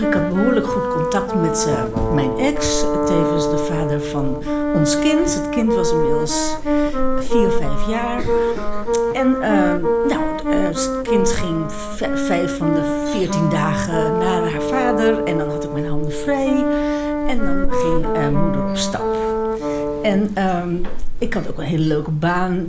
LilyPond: \new Staff \with { instrumentName = "bassoon" } { \time 4/4 \tempo 4 = 95 d'8 cis'8 b4 a4 a,4 | d2. d'4~ | d'4 ais4 dis'8 d'8 c'8 ais8 | gis4 ais8 gis8 ais8 c'8 d'8 ais8 |
dis'8 d'8 c'8 ais8 gis4 cis'4 | d'4 g4 a4 d4~ | d2 d'4. cis'8 | b8 a8 g4 a4 d4 | }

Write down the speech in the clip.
Ik had behoorlijk goed contact met eh, mijn ex, tevens de vader van ons kind. Het kind was inmiddels vier, vijf jaar. En ehm, nou, het kind ging vijf van de veertien dagen naar haar vader. En dan had ik mijn handen vrij. En dan ging moeder op stap. En ehm, ik had ook een hele leuke baan.